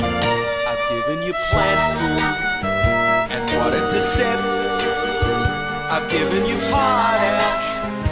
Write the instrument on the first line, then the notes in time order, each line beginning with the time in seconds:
violin
0.00 D5
1.32 E5
1.98 F#5
2.62 E5
3.28 F#5
6.59 E5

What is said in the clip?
I've given you plant food and water to sip. I've given you potash.